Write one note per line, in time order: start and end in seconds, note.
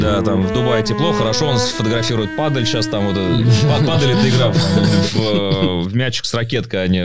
0.01 0.42 A2
0.42 0.84 A3
0.85 1.27 G#3
1.27 1.69 B3
1.71 2.12 E4
2.12 2.97 D#4
2.97 3.40 E4
3.44 3.85 A3
3.85 4.27 B3
4.28 5.09 E3